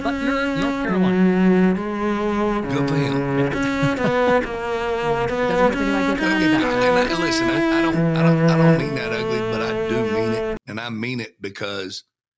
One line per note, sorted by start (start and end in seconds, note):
0.00 0.88 C#4
0.88 1.75 F#3
1.75 2.63 G#3
2.63 3.51 C#3
3.53 3.97 C#4
3.97 4.41 B3
4.44 5.29 A#3
5.29 5.73 B3
5.73 6.17 C#4
6.18 6.61 D#4
6.61 7.05 B3
7.07 7.94 E4
7.94 8.80 E3
8.80 10.57 A3